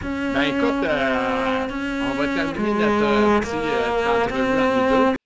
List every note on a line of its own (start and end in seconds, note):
0.02 0.86 C#4
0.86 1.69 C4
1.69 2.55 C#4
2.57 3.42 G#3
3.43 4.29 A#3
4.29 5.15 C4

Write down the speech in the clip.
Ben écoute, euh, on va terminer notre euh, petit 30 revues entre nous deux.